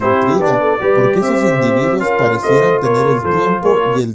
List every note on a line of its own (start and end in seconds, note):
0.00 0.38 C4
0.00 0.41 E4
0.00 0.60 G4
0.00 0.40 C5
0.38 0.78 B3
0.38 0.79 D4
0.38 1.21 D5
0.60 0.80 A4
0.79 1.20 G3
0.79 1.99 G4
0.79 1.20 B4
1.20 2.00 C4
1.20 2.01 C5
1.20 2.00 E5
1.99 2.41 C#4
1.99 4.00 F4
1.99 2.41 A#4
1.99 2.40 F5
2.42 2.82 A3
2.42 2.84 C5
2.42 2.82 D#5
2.82 3.22 A#3
2.82 3.20 A#4
2.82 3.23 C#5
3.20 3.61 F3
3.20 3.60 A4
3.20 3.63 C5
3.60 4.01 A#3
3.60 4.01 A#4
3.60 4.01 C#5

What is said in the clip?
intriga, porque esos individuos parecieran tener el tiempo y el